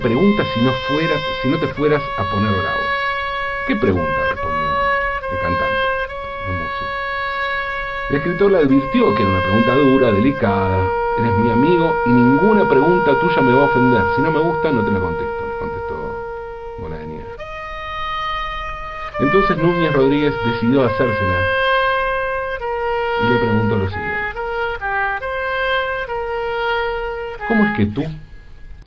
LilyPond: \new Staff \with { instrumentName = "oboe" } { \time 4/4 \tempo 4 = 69 c''2 cis''2~ | cis''8 c''8 cis''4 c''4 cis''4~ | cis''2 c''2 | ais'1~ |
ais'1 | dis''2 d''8 c''8 ais'4 | c''2 ais'4. gis'8 | ais'8 g'8 c''4 ais'4. gis'8 | }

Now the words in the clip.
pregunta si no fuera, si no te fueras a poner bravo. ¿Qué pregunta? respondió el cantante, el músico. El escritor le advirtió que era una pregunta dura, delicada. Eres mi amigo y ninguna pregunta tuya me va a ofender. Si no me gusta, no te la contesto. Le contestó Bola de Nieve. Entonces Núñez Rodríguez decidió hacérsela y le preguntó lo siguiente. ¿Cómo es que tú,